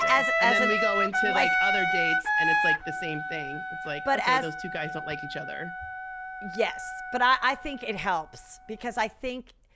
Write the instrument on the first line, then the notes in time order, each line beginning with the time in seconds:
trumpet
0.00 E5
1.12 F#5
2.24 G#5
2.78 F#5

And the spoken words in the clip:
as- and as then an- we go into like, like- other dates, and it's like the same thing. It's like, But okay, as- those two guys don't like each other. Yes, but I, I think it helps because I think